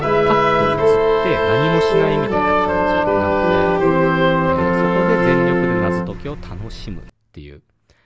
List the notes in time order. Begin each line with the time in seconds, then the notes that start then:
0.00 G#3 E4 B4 E5
0.77 A3 A4 C5
1.89 G3
2.27 F#3 D4 D5
2.68 C5
3.04 G3 G4 B4
3.42 F3
3.79 E3 C4 C5
4.55 F3 F4 A4